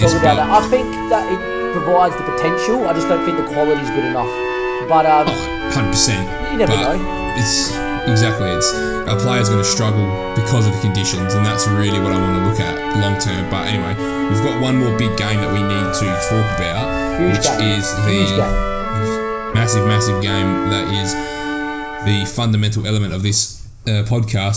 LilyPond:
<<
  \new Staff \with { instrumentName = "oboe" } { \time 4/4 \tempo 4 = 86 a'8 b'8 cis''2 d''4 | e''4 fis''8 g''8 a''4 g''4~ | g''4 fis''8 g''8 a''4 g''4 | fis''4 e''4 fis''2 |
d''4 e''4 fis''4 e''4~ | e''2 fis''4 g''4 | a''8 g''8 fis''4 e''2 | d''4 e''4 fis''2 | }
  \new Staff \with { instrumentName = "flute" } { \time 4/4 e'4 a'4 cis''4 b'4 | a'2 b'2 | a'2. b'8 cis''8 | d''8 cis''8 b'4 ais'2 |
b'4 a'2 gis'4 | a'4 cis''4 d''2 | e''4. d''4. cis''4 | b'4 a'2. | }
  \new Staff \with { instrumentName = "viola" } { \time 4/4 cis'8 d'8 e'4 fis'8 g'8 fis'4 | e'4 d'8 e'8 fis'4 e'4~ | e'4 d'4. cis'8 d'8 e'8 | fis'4 g'4 cis'2 |
d'4 e'4 d'4 b4 | cis'8 e'8 a'2 b'4 | a'4. b'16 c''16 b'4 a'4 | fis'4 e'4 d'2 | }
  \new Staff \with { instrumentName = "double bass" } { \time 4/4 a2 ais4 b4 | cis'4 d'4 dis'4 e'4 | cis'4 d'4 fis4 b4~ | b8 a8 g4 fis2 |
b4 cis'4 d'2 | cis'4 a4 d'8 cis'8 b4 | cis'4 d'4 g4 a4 | b4 cis'4 d'2 | }
>>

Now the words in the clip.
this. talk about that. I think that it provides the potential. I just don't think the quality is good enough. But um, Oh, 100%. You never know. It's exactly. It's a player's going to struggle because of the conditions, and that's really what I want to look at long term. But anyway, we've got one more big game that we need to talk about, Huge which game. is the Huge game. the massive, massive game that is the fundamental element of this uh, podcast.